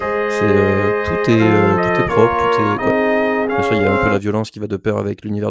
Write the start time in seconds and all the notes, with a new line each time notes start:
0.00 G#3 G#4 C5 D#5
1.38 F3 A4 F5
1.76 D#5
2.08 A#3 F4 A#4 C#5
2.77 C4 D#4 G#4 D#5
3.48 C#4 F5
3.84 C4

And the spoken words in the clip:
C'est tout est tout est propre, tout est quoi. Bien sûr, il y a un peu la violence qui va de pair avec l'univers